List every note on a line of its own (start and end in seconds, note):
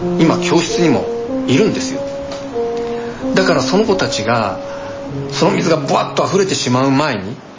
0.00 0.64 F3
0.68 1.27 A#3
1.27 1.91 C4
1.91 2.52 C#4
2.52 3.16 A#3
3.21 3.84 C4
3.86 5.09 C#4
5.09 7.01 C#3